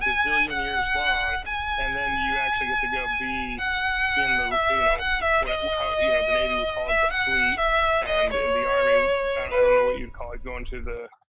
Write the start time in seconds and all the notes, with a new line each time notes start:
0.00 G#5
0.49 F#5
1.45 G#5
3.58 F#5
4.51 E5
4.98 F#5
5.21 E5
5.46 D#5
6.88 E5
7.10 F#5
7.57 E5
8.06 D#5
8.30 C#5
9.50 B4